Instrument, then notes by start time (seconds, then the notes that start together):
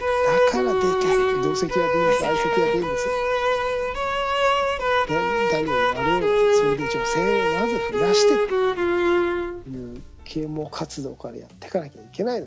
violin
0.00 B4
0.54 F#4
1.69 B4
2.22 A#4
2.81 B4
3.94 C#5
4.78 B4
5.07 A#4
5.66 B4
5.95 A#4
6.21 G#4
6.78 A#4
7.91 G#4
8.49 F#4
8.76 F4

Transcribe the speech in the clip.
だから出て同席屋でいいんです。相席屋でいいんです、ね、何を言われようがそれで女性をまず増やしていくという啓蒙活動からやっていかなきゃいけないの。